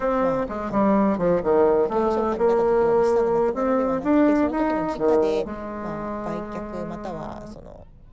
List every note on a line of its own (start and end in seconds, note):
0.00 0.46 C4
0.48 0.71 G#3
0.71 1.17 G3
1.17 1.41 F3
1.43 1.88 D#3
1.88 2.36 A3
2.38 3.54 A#3
3.54 4.01 C4
4.03 4.51 D4
4.51 4.97 D#4
4.97 5.44 D#3
5.45 7.55 G#3